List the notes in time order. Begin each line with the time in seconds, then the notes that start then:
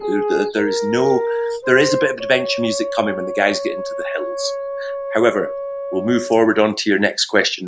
0.00 G#4
0.55 A#4
1.62 C5
2.17 C#5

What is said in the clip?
There, there, there is no, there is a bit of adventure music coming when the guys get into the hills. However, we'll move forward on to your next question.